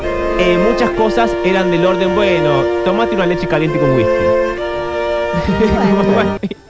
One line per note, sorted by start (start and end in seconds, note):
0.00 0.91 A3
0.00 5.46 F4
0.00 0.93 C5
0.00 0.91 D#5
0.94 3.66 A#3
0.94 3.65 A#4
0.94 3.67 D5
3.65 4.56 A3
3.65 4.56 C5
4.56 5.47 A#3
4.56 6.37 A#4
4.56 5.47 D5
5.47 6.37 G3
5.47 6.37 G4
5.47 6.37 D#5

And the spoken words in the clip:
eh, muchas cosas eran del orden, bueno, tomate una leche caliente con whisky. Bueno. Como, bueno,